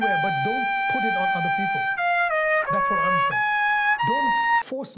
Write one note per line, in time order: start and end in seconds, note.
0.00 1.97 G5
1.97 2.29 F5
2.29 2.63 D#5
2.66 3.30 C#5
3.30 3.97 G#5
3.98 4.62 A#5